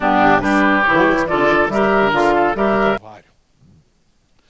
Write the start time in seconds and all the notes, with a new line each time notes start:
0.00 G2 B3 D4 G4
0.39 G3 D4 G4 B4
0.83 E3 E4 C#5
1.26 D3 F4 A4 D5
1.68 G3 G4 A#4 E5
2.12 D3 F4 F5
2.35 A4
2.55 G3 G4 A#4 E5